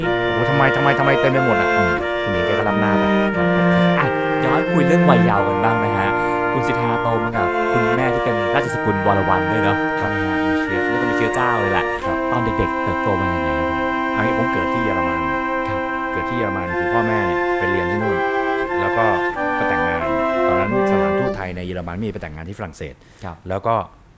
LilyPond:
<<
  \new Staff \with { instrumentName = "clarinet" } { \time 4/4 \tempo 4 = 90 d''4. dis''8 f''4 d''4 | dis''4 d''4 c''2 | ais'2. f''4 | d''4 g''2. |
ais''2 g''2~ | g''1~ | g''4 a''2 g''4 | a''4 g''4 e''4 d''4 | }
  \new Staff \with { instrumentName = "trumpet" } { \time 4/4 ais'2 c''4 ais'4~ | ais'2. a'4 | f'2. c''4 | ais'1~ |
ais'4 d''4 c''2~ | c''1~ | c''1~ | c''4 d''4 c''2 | }
  \new Staff \with { instrumentName = "saxophone" } { \time 4/4 f'1 | dis'4 f'4 g'4 f'4 | d'2. f'4~ | f'4 dis'2. |
f'2 e'2~ | e'1~ | e'4 f'2 g'4 | f'4 d'4 e'8 f'8 g'4 | }
  \new Staff \with { instrumentName = "cello" } { \time 4/4 ais,4 ais4 a4 ais8 a8 | g4 f4 dis4 f4 | ais,2. a4 | ais4 dis2 dis'4 |
d'4 ais4 c'2~ | c'1~ | c'4 f'2 e'4 | f'4 b4 c'4 g4 | }
>>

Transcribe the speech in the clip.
โอ้โหทำไมทำไมทำไมเต็มไปหมดอะอืมคุณหญิงแกก็รับหน้าไปครับผมอะย้อนคุยเรื่องวัยเยาว์กันบ้างนะฮะคุณสิทธาโตมากับ คุณแม่ที่เป็นราชสกุลวรวันด้วยเนาะครัใช่บไหมฮะมีเชื้อเรียกว่ามีเชื้อเจ้าเลยแหละครับตอนเด็กๆ เติบโตมายังไงครับผมอันนี้ผมเกิดที่เยอรมันครับ เกิดที่เยอรมันคือพ่อแม่เนี่ยไปเรียนที่นู่นแล้วก็ไปแต่งงานตอนนั้นสถานทูตไทยในเยอรมันมีไปแต่งงานที่ฝรั่งเศสครับแล้วก็